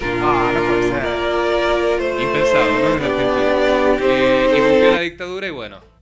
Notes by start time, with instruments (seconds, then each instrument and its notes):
0.00 cello A#2, viola D4, violin F4 A#4
1.00 cello A#3, viola F4, violin A#4 D5
1.98 cello A3, violin C5
2.51 viola D#4
2.98 cello B3, viola D4, violin G4 D5
3.99 cello C4, viola D#4, violin C5
4.50 violin A4